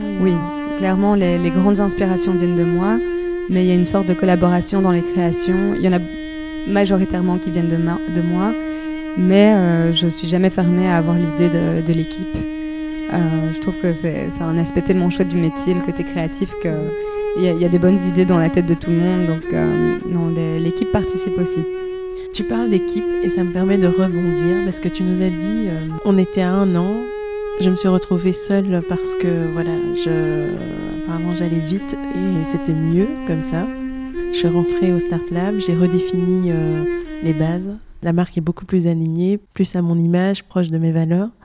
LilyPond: \new Staff \with { instrumentName = "viola" } { \time 4/4 \tempo 4 = 51 d'4 c'8 f'4. dis'4 | f'4 dis'2.~ | dis'4 d'4 dis'2 | cis'2 gis'4 cis'4 |
dis'8 f'8 fis'2 f'4 | fis'8 f'8 dis'4 gis'2~ | gis'8 fis'8 f'4 dis'4 cis'4 | c'4 f'4 fis'4 f'8 dis'8 | }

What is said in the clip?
Oui, clairement, les, les, grandes inspirations viennent de moi, mais il y a une sorte de collaboration dans les créations. Il y en a majoritairement qui viennent de, de moi, mais euh, je suis jamais fermée à avoir l'idée de, de l'équipe. Euh, je trouve que c'est un aspect tellement chouette du métier, le côté créatif, qu'il mm. il y, a des bonnes idées dans la tête de tout le monde. Donc, euh, l'équipe participe aussi. Tu parles d'équipe et ça me permet de rebondir parce que tu nous as dit, on était à un an, je me suis retrouvée seule parce que voilà, je, apparemment j'allais vite et c'était mieux comme ça. Je suis rentrée au Start Lab, j'ai redéfini les bases. La marque est beaucoup plus alignée, plus à mon image, proche de mes valeurs.